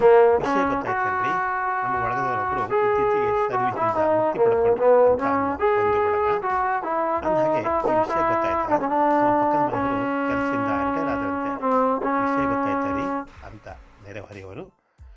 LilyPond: \new Staff \with { instrumentName = "trombone" } { \time 4/4 \tempo 4 = 145 ais4 cis'4 fis'2~ | fis'2~ fis'8 gis'4.~ | gis'8 fis'8 e'8 dis'4 ais4 b8~ | b8 cis'4 gis'2 fis'8~ |
fis'8 e'4 dis'4 e'8 dis'8 e'8~ | e'4 d'16 cis'16 d'2 cis'8~ | cis'1 | c'4 cis'2. | }